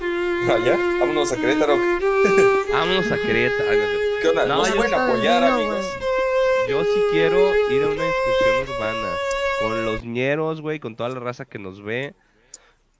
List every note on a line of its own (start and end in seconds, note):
0.00 1.33 F4
1.34 1.68 D#4
1.68 2.00 F4
2.00 2.66 G4
2.66 4.66 G#4
4.67 6.00 C#5
6.00 6.67 C5
6.67 7.96 G#4
7.96 8.63 C5
8.66 9.99 C#5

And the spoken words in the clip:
Allá, vámonos a Querétaro. Vámonos a Querétaro. no sé. ¿Qué onda? No, pueden apoyar, vino, amigos. Yo sí quiero ir a una excursión urbana con los ñeros, güey, con toda la raza que nos ve.